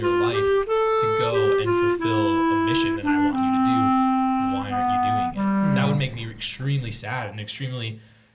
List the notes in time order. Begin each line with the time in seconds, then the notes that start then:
0.00 F4
0.32 G4
0.66 A4
1.32 G4
1.64 F4
1.98 E4
3.03 D4
3.32 C4
4.68 B3
5.33 G3